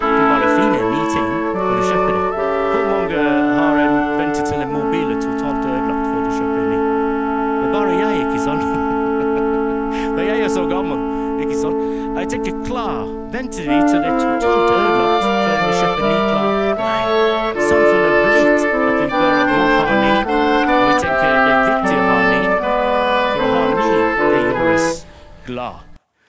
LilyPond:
<<
  \new Staff \with { instrumentName = "flute" } { \time 4/4 \tempo 4 = 77 a'8 b'8 cis''4 d''4 e''4 | fis''2 e''2~ | e''1~ | e''1~ |
e''4. f''2~ f''8~ | f''8 e''2 d''4.~ | d''8 g''4. fis''4 e''4 | d''2 c''4 b'4 | }
  \new Staff \with { instrumentName = "oboe" } { \time 4/4 e'4 a'2.~ | a'1~ | a'1~ | a'1~ |
a'2~ a'8 d''4.~ | d''4. cis''4 a'4.~ | a'8 d''8 c''8 b'8 c''8 d''8 g'4 | a'4 b'4. a'4 gis'8 | }
  \new Staff \with { instrumentName = "clarinet" } { \time 4/4 cis'8 d'8 e'4 fis'4 g'4 | d'2 cis'2~ | cis'1~ | cis'1~ |
cis'4. d'8 e'8 f'4 ais'8 | a'8 ais'8 g'8 a'4 f'4. | e'8 d'4 e'8 d'4 c'4~ | c'4 b4 c'8 e'8 f'8 e'8 | }
  \new Staff \with { instrumentName = "bassoon" } { \time 4/4 a2 fis4 cis4 | d2 a2~ | a1~ | a1~ |
a4. d'8 c'8 ais8 a8 g8 | f8 g4 a4 d4 d'8 | c'8 b8 a8 g8 a8 b8 c'4 | fis4 gis4 a4 d8 e8 | }
>>